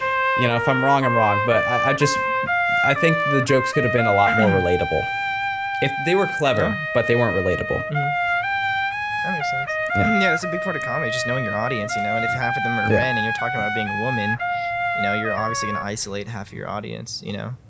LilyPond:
\new Staff \with { instrumentName = "trumpet" } { \time 4/4 \tempo 4 = 121 c''4 ais'4 c''4 d''4 | c''4 f''4 d''4 c''8 dis''8 | f''4 g''2.~ | g''4 dis''2. |
f''4 g''4 gis''4 f''8 dis''8 | f''4 dis''2. | f''4 g''4 gis''4 fis''4 | gis''4 f''4.~ f''16 dis''16 cis''4 | }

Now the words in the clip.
You know, if I'm wrong, I'm wrong, but I, I just I think the jokes could have been a lot more relatable if they were clever, but they weren't relatable. Mm-hmm. That makes sense. Yeah. Yeah. that's a big part of comedy, just knowing your audience, you know. And if half of them are Yeah. men and you're talking about being a woman, you know, you're obviously going to isolate half of your audience, you know.